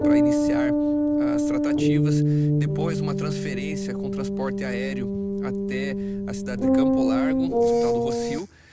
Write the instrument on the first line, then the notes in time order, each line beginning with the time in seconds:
tuba
0.00 D4
1.78 D3
2.66 G3
6.61 C4
7.51 A#3